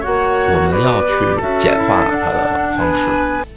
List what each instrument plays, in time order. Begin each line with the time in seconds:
0.00 bassoon A#3, clarinet F#4, oboe C#5, flute F#5
0.70 bassoon B3, oboe B4, flute D5
1.07 clarinet G4
1.36 clarinet F#4, oboe A4, flute E5
1.42 bassoon C#4
1.75 clarinet E4
2.06 clarinet D4, bassoon D4, flute F#5
2.76 bassoon B3, oboe B4, flute G#5